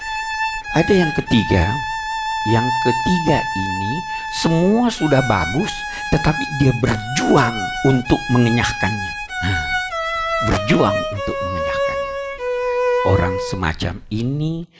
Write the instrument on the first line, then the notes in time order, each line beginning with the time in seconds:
violin
0.00 A5
0.64 G#5
1.26 A5
4.97 F#5
5.58 G#5
6.85 F#5
8.04 G#5
9.28 F#5
9.90 E5
10.53 D#5
11.16 C#5
12.38 B4